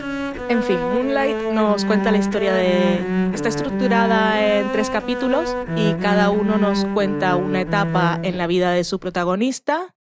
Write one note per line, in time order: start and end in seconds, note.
0.00 0.33 C#4
0.37 1.01 B3
1.01 1.65 A3
1.65 2.32 G3
2.34 2.64 A3
2.64 2.97 G3
3.00 3.33 F#3
3.36 3.68 D3
3.68 4.33 G3
4.33 5.00 C4
5.00 5.67 B3
5.67 5.98 E3
5.98 6.31 F#3
6.34 6.99 G3
6.99 7.65 D3
7.65 8.32 E3